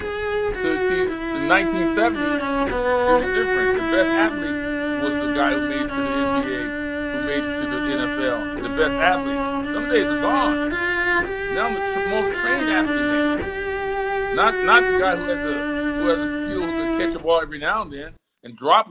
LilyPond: \new Staff \with { instrumentName = "cello" } { \time 4/4 \tempo 4 = 112 gis'4 fis'4 e'2 | d'8 cis'8 b4 fis'4 e'4 | d'2. cis'4 | d'1 |
cis'2 d'2 | f'4 g'2 f'8 dis'8 | d'4 g'2 fis'4 | d'2. e'4 | }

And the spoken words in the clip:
So see, in 1970s, it was different. The best athlete was the guy who made it to the NBA, who made it to the NFL. The best athlete. Them days are gone. Now the tr- most trained athlete makes it. Not not the guy who has a who has a skill who can catch a ball every now and then and drop